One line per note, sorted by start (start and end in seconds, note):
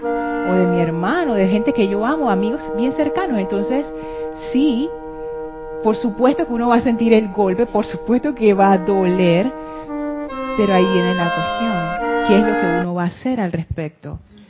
0.00 0.86 A#3
0.00 0.85 D4
0.00 10.28 A#4
0.00 0.86 F5
0.85 8.58 D#3
0.85 11.99 D#4
0.85 11.15 G5
8.58 9.87 D#4
9.87 10.29 D4
10.28 10.71 C4
10.28 11.99 C5
10.71 11.14 A#3
11.16 11.98 G#3
11.16 12.85 F5
11.98 12.84 A#3
11.98 12.84 D4
11.98 12.42 A#4
12.42 12.85 G#4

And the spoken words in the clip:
o de mi hermano, de gente que yo amo, amigos bien cercanos. Entonces, sí, por supuesto que uno va a sentir el golpe, por supuesto que va a doler, pero ahí viene la cuestión, ¿qué es lo que uno va a hacer al respecto?